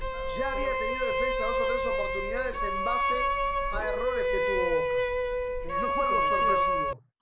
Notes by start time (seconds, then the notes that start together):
0.00 C5
2.53 C#5
3.82 B4
5.68 C#5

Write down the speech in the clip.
ya había tenido defensa dos o tres oportunidades en base a errores que tuvo Boca. no fue algo sorpresivo.